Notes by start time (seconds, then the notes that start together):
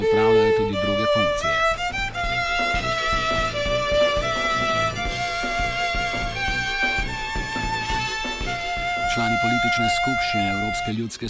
0.01 A4
0.72 D5
1.41 E5
1.76 F5
1.92 G5
2.14 F5
2.82 E5
3.53 D5
4.22 E5
4.95 F5
6.34 G5
7.07 A5
8.45 F5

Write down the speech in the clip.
opravljajo tudi druge funkcije. Člani politične skupščine Evropske ljudske